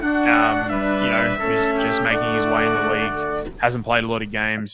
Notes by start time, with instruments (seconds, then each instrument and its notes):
0.00 bassoon D4, cello D4, oboe F#4, trumpet F#5
0.69 bassoon G3, oboe B4, trumpet E5
1.38 bassoon A3, cello C#4, oboe A4
1.76 oboe G4
2.07 bassoon D3, cello A3, oboe F#4, trumpet D5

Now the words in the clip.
um, you know, who's just making his way in the league. Hasn't played a lot of games.